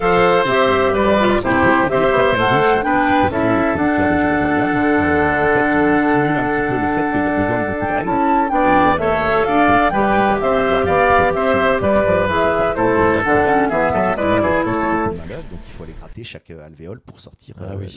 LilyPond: <<
  \new Staff \with { instrumentName = "flute" } { \time 4/4 \tempo 4 = 127 f''4 e''4 d''4 c''4 | e''4 fis''4 g''4 e''4 | fis''1~ | fis''1~ |
fis''8 g''8 a''4 g''4 e''4 | f''4 g''4 e''4 f''4 | e''4 d''4 e''4 c''4 | fis''4 e''4 d''4 cis''4 | }
  \new Staff \with { instrumentName = "oboe" } { \time 4/4 c''2 b'4 g'4 | c''2 b'4 a'4~ | a'1~ | a'1~ |
a'2 d''4 cis''4 | d''4 b'4 c''4 d''4 | c''4 b'2 a'4~ | a'4 gis'8 a'8 b'8 gis'8 a'4 | }
  \new Staff \with { instrumentName = "clarinet" } { \time 4/4 a'4 g'4. f'8 e'4 | g'4 a'4 d'4 e'4 | d'1~ | d'1~ |
d'4 e'4 d'4 a'4~ | a'4 g'2.~ | g'2 gis'4 e'4 | d'8 cis'8 b4 e'2 | }
  \new Staff \with { instrumentName = "bassoon" } { \time 4/4 f4 c'4 g4 c4 | c'8 b8 a4 b4 cis'4 | d'2 d2~ | d2. d'4~ |
d'4 cis'4 b4 a4 | d'4 g4 c'4 b4 | c'4 g8 f8 e4 a4 | d4 e8 fis8 gis8 e8 a4 | }
>>